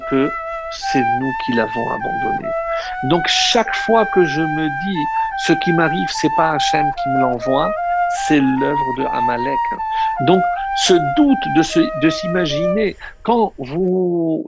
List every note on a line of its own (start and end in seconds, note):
0.00 0.79 E5
0.81 1.20 G5
1.20 2.00 A5
2.00 2.40 G5
2.42 2.81 E5
2.81 3.62 F#5
3.63 4.94 G5
4.94 5.31 A5
5.31 6.11 G5
6.12 6.53 A5
6.54 6.94 G5
6.95 7.35 F5
7.38 7.76 D#5
7.76 8.16 F5
8.16 8.36 G5
8.38 8.56 G#5
8.56 8.96 A#5
8.98 9.36 A5
9.36 9.76 A#5
9.77 10.16 A5
10.16 10.55 F5
10.55 10.85 G5
10.85 11.25 F5
11.28 11.68 G5
11.69 12.48 D#5
12.48 12.89 D5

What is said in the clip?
que c'est nous qui l'avons abandonné. Donc chaque fois que je me dis ce qui m'arrive, c'est pas Hachem qui me l'envoie, c'est l'œuvre de Amalek. Donc ce doute de, de s'imaginer, quand vous